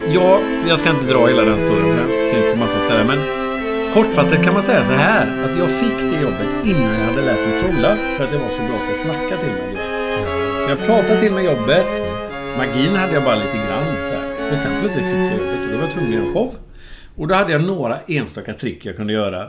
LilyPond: <<
  \new Staff \with { instrumentName = "violin" } { \time 4/4 \tempo 4 = 117 a'4. b'8 c''4 b'4 | c''4 d''4 e''2 | d''2 e''2~ | e''4 g''4 fis''4 g''4 |
fis''2. gis''4 | e''4 fis''4 dis''2 | f''1 | fis''4 a''4 gis''2 | }
  \new Staff \with { instrumentName = "violin" } { \time 4/4 e'2 a'4 gis'4 | a'4 g'2 a'4~ | a'4 g'2.~ | g'4 c''2 b'4~ |
b'2. dis''4 | cis''4 dis''4 c''2 | cis''1~ | cis''2.~ cis''8 b'8 | }
  \new Staff \with { instrumentName = "viola" } { \time 4/4 c'4. d'8 e'2~ | e'4 d'4 c'2~ | c'4 b4 c'2~ | c'8 d'8 e'2. |
dis'2. gis'4~ | gis'4 a'4 gis'2~ | gis'1 | cis'4 fis'2 f'4 | }
  \new Staff \with { instrumentName = "cello" } { \time 4/4 a2 a,4 e4 | a4 b4 c'4 a4 | f4 g4 c2~ | c4 c'8 b8 a4 b8 c'8 |
b2. c'4 | cis'4 fis4 gis2 | cis2. cis'4 | a8 gis8 fis4 cis'4 cis4 | }
>>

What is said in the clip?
Jag, jag ska inte dra hela den storyn för den finns på massa ställen. Men kortfattat kan man säga så här. Att jag fick det jobbet innan jag hade lärt mig trolla. För att jag var så bra på att snacka till mig ett jobb. Så jag pratade till mig jobbet. Magin hade jag bara lite grann. Så här. Och sen plötsligt fick jag jobbet och då var jag tvungen att göra en show. Och då hade jag några enstaka trick jag kunde göra.